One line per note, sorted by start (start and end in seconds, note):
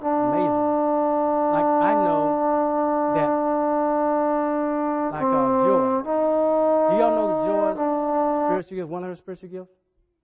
0.00 5.14 D4
5.19 6.04 C4
6.04 7.75 D#4
7.75 8.60 D4